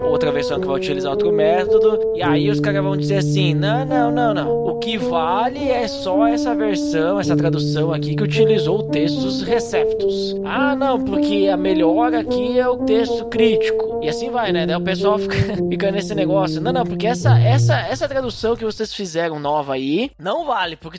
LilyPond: \new Staff \with { instrumentName = "tuba" } { \time 4/4 \tempo 4 = 108 b4 fis4 gis4 a4 | d2. d'4 | ais4 b4 cis'4 d'4~ | d'4 d2 a4 |
d'8 c'8 ais8 a8 g4 c'4 | d'4 dis'4 b4 c'8 ais8 | a4 ais4 f4 g4 | f4 dis4 f4 ais,4 | }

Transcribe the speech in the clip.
Outra versão que vai utilizar outro método, e aí os caras vão dizer assim: não, não, não, não. O que vale é só essa versão, essa tradução aqui que utilizou textos receptos. Ah, não, porque a melhor aqui é o texto crítico. E assim vai, né? Daí o pessoal fica, fica nesse negócio. Não, não, porque essa, essa, essa tradução que vocês fizeram nova aí não vale, porque